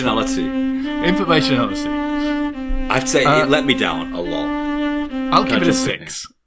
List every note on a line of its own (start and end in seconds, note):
0.00 0.84 C4
0.84 1.24 D4
1.24 1.67 C4
1.68 2.53 D4
2.53 4.22 C4
4.24 5.09 D4
5.09 5.90 C4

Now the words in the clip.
Informationality. Informationality. I'd say Uh, it let me down a lot. I'll Can I give it a six.